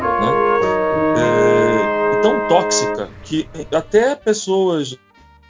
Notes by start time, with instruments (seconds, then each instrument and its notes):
0.00 tuba A#3, trombone F4, horn A#4, trumpet C#5
0.29 tuba G#3
0.61 tuba F#3, trombone D#4
0.92 tuba D#3
1.19 tuba G#3, horn G#4, trumpet C5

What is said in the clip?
né, é, e tão tóxica que até pessoas